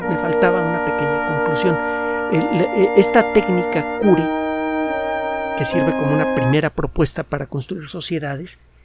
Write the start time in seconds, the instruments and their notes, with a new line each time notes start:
0.00 tuba A#3, trombone D4, horn A#4, trumpet A#4
2.32 trumpet F5
4.01 trombone D#4, tuba D#4, trumpet G5
4.86 tuba C#4
5.68 tuba C4, horn C5, trumpet G#5